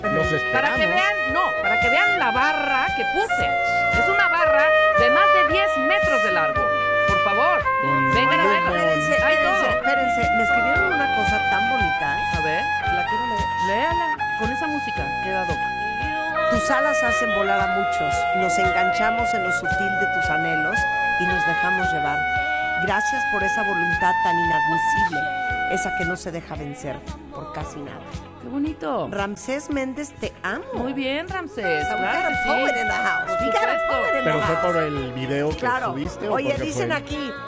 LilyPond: \new Staff \with { instrumentName = "trumpet" } { \time 4/4 \tempo 4 = 55 dis''4. f''8 g''4 f''4 | dis''8 d''8 dis''4 d''4 c''4 | dis''4 f''4 g''4 gis''8. g''16 | ais''4 gis''2 dis''4 |
f''2 fis''4 gis''4 | fis''4 gis''4 a''4 fis''4 | gis''1~ | gis''4 fis''4. e''4. | }